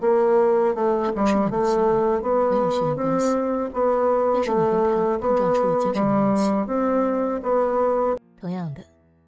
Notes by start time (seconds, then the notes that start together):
0.00 A#3
0.74 A3
1.15 G3
1.50 A3
2.22 B3
2.95 C4
3.73 B3
4.45 A3
5.20 B3
5.93 G3
6.66 C4
7.42 B3